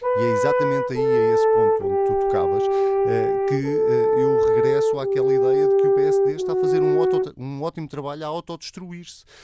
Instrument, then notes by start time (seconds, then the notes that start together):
horn
0.01 B4
0.94 A4
1.81 G4
3.63 A4
5.00 G4
6.35 F#4